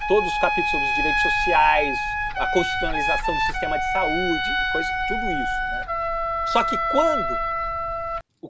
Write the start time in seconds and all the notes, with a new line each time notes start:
0.00 G#5
2.34 F#5
2.93 G#5
3.23 A5
3.53 F#5
5.87 E5